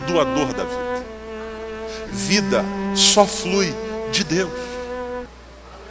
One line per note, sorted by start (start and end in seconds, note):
0.00 0.50 C4
0.50 1.02 B3
1.02 2.08 A3
2.10 3.15 G3
3.15 4.21 A3
4.22 5.26 B3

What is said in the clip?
doador da vida. Vida só flui de Deus.